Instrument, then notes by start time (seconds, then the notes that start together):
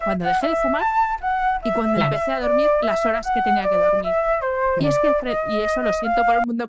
flute
0.00 E5
0.23 F#5
0.41 E5
0.79 A5
1.20 F#5
1.61 E5
2.42 D5
2.82 E5
3.23 F#5
3.62 D5
4.03 E5
4.41 C5
4.82 D5
5.25 D#5
6.04 F5